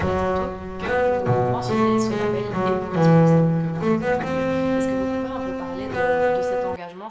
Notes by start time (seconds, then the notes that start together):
0.00 F#3
0.87 B3
1.26 B2
1.68 A3
2.10 G#3
2.53 F#3
2.95 E3
3.81 A3
4.00 B3
4.22 C4
5.92 B3